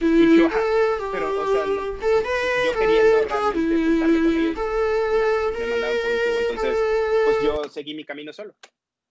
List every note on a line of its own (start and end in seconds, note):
0.01 0.50 E4
0.50 0.99 A4
0.99 1.99 G4
2.01 2.24 A4
2.24 2.73 B4
2.73 3.24 A4
3.29 3.54 G#4
3.54 4.54 E4
4.55 5.54 A4
5.54 6.55 A#4
6.55 7.56 A4